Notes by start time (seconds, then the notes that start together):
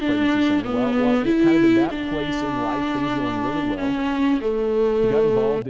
0.00 D4
0.64 B3
1.25 E4
1.90 D4
3.77 C#4
4.40 A3